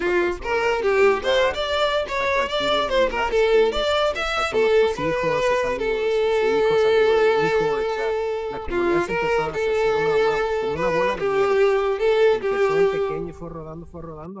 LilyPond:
\new Staff \with { instrumentName = "violin" } { \time 4/4 \tempo 4 = 145 f'4 ais'4 g'4 c''8. d''16~ | d''4 cis''4 d''4 c''8 ais'8 | a'4 d''4 e''4 a'4 | b'2 a'2~ |
a'1~ | a'4 f'4 ais'4 a'4~ | a'2 b'4 g'4~ | g'4 a'4 g'2 | }